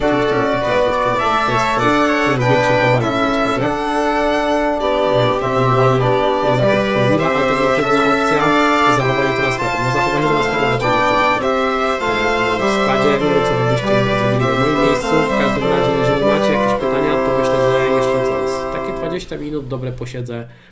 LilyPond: <<
  \new Staff \with { instrumentName = "violin" } { \time 4/4 \tempo 4 = 100 d''2 e''4 fis''4 | g''4 e''4 fis''2 | d''4 e''4 d''2 | e''2 f''4 g''4 |
a''4 f''4 g''4 e''4 | f''4 e''4 d''2 | e''4 f''8 e''8 d''2 | c''1 | }
  \new Staff \with { instrumentName = "viola" } { \time 4/4 a'4 b'8 d''4 cis''8 d''8 cis''8 | b'4 a'2. | g'2. b'4 | c''4 e''4 d''4 c''4~ |
c''2 d''4 c''4~ | c''2. b'4 | c''2. b'4 | g'1 | }
  \new Staff \with { instrumentName = "trombone" } { \time 4/4 fis'2 a'2 | d'4 e'4 d'2~ | d'4 c'4 d'4 g'4~ | g'4 a'2 g'4 |
f'4. e'8 d'4 g'4 | f'4 g'4 a'4 g'4~ | g'4 c'4 a'4 g'8 f'8 | e'1 | }
  \new Staff \with { instrumentName = "bassoon" } { \time 4/4 d'8 cis'8 b4 a4 d'4 | b4 cis'4 d'2 | b4 c'4 b4 g4 | c'4 cis'4 d'4 e'4 |
f'4 a4 b4 c'4 | a4 g4 f4 g4 | c'8 b8 a8 g8 f4 g4 | c1 | }
>>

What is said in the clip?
oczywiście Mati Cash do sprzedania, bo to jest tutaj jeden z większych robali w moim składzie. E, proponowany zakup Colwilla, alternatywna opcja, zachowanie transferu. No zachowanie transferu raczej nie wchodzi w grę e, w moim składzie. Nie wiem, co Wy byście zrobili na moim miejscu. W każdym razie, jeżeli macie jakieś pytania, to myślę, że jeszcze co, takie 20 minut dobre posiedzę,